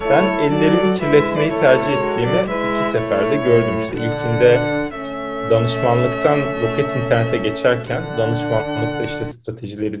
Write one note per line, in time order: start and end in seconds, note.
0.00 0.46 A3
0.00 0.51 E4
0.00 0.98 A4
0.00 0.47 C#5
0.48 0.97 F#3
0.48 0.99 F#4
0.48 0.99 D5
0.98 1.48 G#3
0.98 1.94 E4
0.98 1.47 B4
0.98 1.35 E5
1.35 1.47 D5
1.47 1.94 A3
1.47 2.46 A4
1.47 2.21 C#5
1.94 2.19 G#3
1.94 2.44 F#4
2.21 2.46 F#3
2.21 2.46 D5
2.46 2.94 G#3
2.46 3.94 E4
2.46 2.95 B4
2.46 2.95 E5
2.94 3.40 A3
2.94 9.32 A4
2.94 3.93 C#5
3.40 3.89 A2
3.94 4.91 D3
3.94 4.90 D4
3.94 4.90 F#5
4.90 7.86 A3
4.90 7.85 C#4
4.90 7.86 E5
7.86 9.32 D3
7.86 9.32 D4
7.86 9.32 F#5